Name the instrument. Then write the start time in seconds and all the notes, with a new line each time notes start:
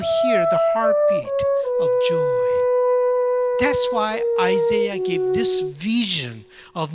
horn
0.00 E5
0.81 D5
1.24 C#5
1.63 B4
4.10 A#4
4.92 F#4